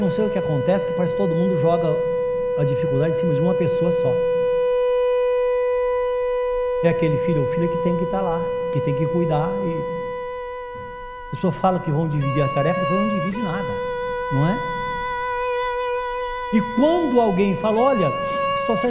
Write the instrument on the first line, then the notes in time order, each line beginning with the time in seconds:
violin
0.00 B4
12.20 C#5
13.33 B4
17.76 C#5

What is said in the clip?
não sei o que acontece, que parece que todo mundo joga a dificuldade em cima de uma pessoa só. É aquele filho ou filha que tem que estar lá, que tem que cuidar e as pessoas falam que vão dividir a tarefa, depois não divide nada, não é? E quando alguém fala, olha, a situação